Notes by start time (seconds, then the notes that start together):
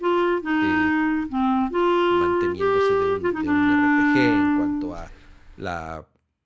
0.00 F4
0.41 D#4
1.28 C4
1.70 F4
2.57 G4
3.21 F4
3.32 D#4
3.44 D4